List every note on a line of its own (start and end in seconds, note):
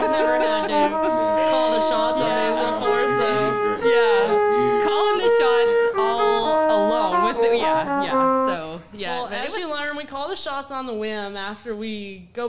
0.00 0.69 D#4
0.69 0.91 D4
0.91 2.81 D#4
2.83 3.79 G#4
3.81 4.27 A#4
4.27 5.21 G#4
5.21 5.92 A#4
5.93 6.17 G4
6.18 6.42 G#4
6.44 7.11 D#4
7.11 7.34 F4
7.34 7.58 A#3
7.61 7.84 D#4
7.84 8.08 C#4
8.09 8.57 C4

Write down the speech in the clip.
she's never had to Yeah. call the shots Yeah. on these uh, before. you- you So. Yeah. Uh, you- Calling the uh, shots yeah, all alone with yeah yeah so yeah well, but it as you learn, we call the shots on the whim after we go